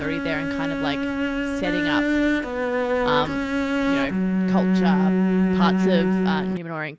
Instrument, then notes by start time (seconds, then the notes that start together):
cello
0.00 C#4
1.63 D4
2.43 B3
3.27 C#4
4.10 F#3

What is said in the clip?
already there and kind of like setting up, um, you know, culture, parts of uh, Númenórean